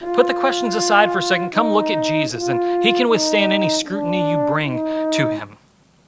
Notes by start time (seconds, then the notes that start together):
0.01 F4
1.52 D#4
2.33 F4
3.07 D#4
3.85 D4
4.63 D#4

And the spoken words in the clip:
Put the questions aside for a second. Come look at Jesus, and he can withstand any scrutiny you bring to him.